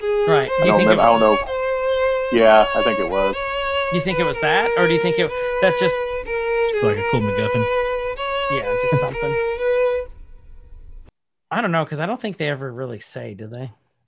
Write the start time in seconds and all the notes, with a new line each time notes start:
0.00 G#4
0.47 C5
0.98 C#5
1.46 C5
2.38 C#5
3.11 B4
3.33 C#5
4.09 B4
4.33 A#4
5.28 B4
6.26 A#4
6.73 G#4
6.96 A#4
7.20 B4
8.16 C#5
8.62 B4
9.12 A#4
9.58 B4